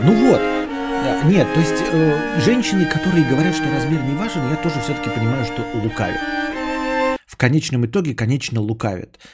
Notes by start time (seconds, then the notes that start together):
0.00 C#4 F4 G#4 F5
0.33 C4 D#4
0.63 A#3 C#4 A#4 F#5
1.30 C4 D#4 G#4 G#5
1.96 A#3 D4 A#4
2.60 D#4 G5
3.25 D#3
3.92 A#3 D4 F5
5.87 D#4 G5
6.19 D4
6.51 C4 C5 A5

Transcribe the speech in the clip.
Ну вот. А, Нет, то есть э, женщины, которые говорят, что размер не важен, я тоже все-таки понимаю, что лукавят. В конечном итоге, конечно, лукавят.